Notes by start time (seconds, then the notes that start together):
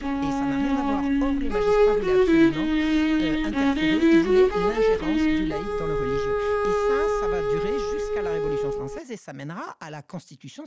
0.01 C#4
1.50 G#4
2.02 F#4
2.27 E4
2.51 D#4
3.52 C#4
3.76 D#4
4.00 E4
4.24 F#4
4.50 G#4
4.74 A4
5.00 D#4
5.50 G#4